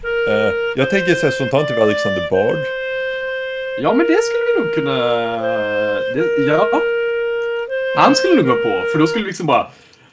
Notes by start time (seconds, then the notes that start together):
0.03 A#4
0.77 C5
1.55 D5
2.31 C5
3.85 A#4
5.39 C5
6.16 A#4
7.68 C5
8.43 A#4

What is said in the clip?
Eh, jag tänker så här spontant typ Alexander Bard. Ja men det skulle vi nog kunna... Det, ja. Han skulle nog vara på, för då skulle vi liksom bara...